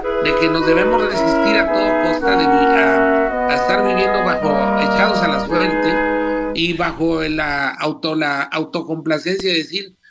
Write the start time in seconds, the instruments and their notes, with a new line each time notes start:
0.00 bassoon E4, clarinet G#4, flute B4, oboe B4
0.57 bassoon D#4, clarinet F#4
1.10 bassoon C#4, clarinet E4, oboe A#4, flute E5
1.65 bassoon B3, clarinet D#4, oboe G#4
2.20 bassoon A#3, clarinet C#4, oboe F#4, flute F#5
2.75 flute E5
3.29 bassoon B3, clarinet B3, flute D#5
3.83 oboe G#4
4.39 bassoon G3, clarinet A#3, oboe A#4
5.46 bassoon G#3, clarinet D#4, oboe G#4, flute B4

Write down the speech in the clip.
de que nos debemos resistir a toda costa de, a, estar viviendo bajo echados a la suerte y bajo la, auto, la autocomplacencia de decir,